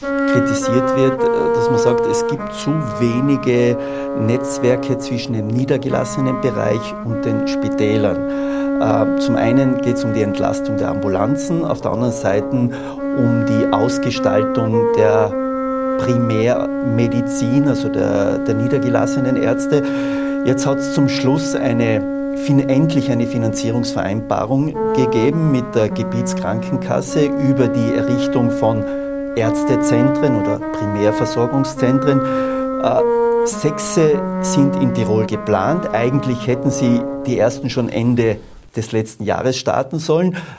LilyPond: \new Staff \with { instrumentName = "bassoon" } { \time 4/4 \tempo 4 = 51 cis'8 c'8 ais4 gis4 cis4~ | cis4 gis4 cis'2~ | cis'2 cis4 cis'4 | c'8 ais8 c'4 cis'2~ |
cis'1~ | cis'4 a8 gis8 fis4 cis'4~ | cis'4 d'4 dis'4 c'4 | ais8 gis8 fis4 gis4 cis4 | }